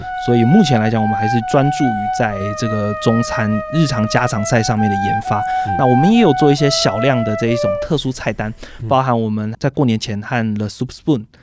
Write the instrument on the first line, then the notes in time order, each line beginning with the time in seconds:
flute
0.00 F#5
0.94 G5
1.39 F#5
2.28 D#5
4.31 E5
4.52 F#5
4.77 G5
5.22 F#5
5.66 G5
6.12 F#5
6.57 E5
7.45 D5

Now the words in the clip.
所以目前来讲，我们还是专注于在这个中餐日常家常菜上面的研发。那我们也有做一些小量的这一种特殊菜单，包含我们在过年前和 The Soup Spoon